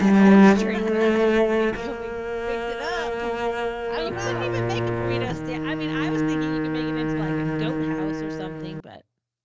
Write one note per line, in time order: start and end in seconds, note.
0.00 0.56 G3
0.56 1.74 A3
1.74 4.10 A#3
4.10 5.27 A#2
5.28 8.80 D#3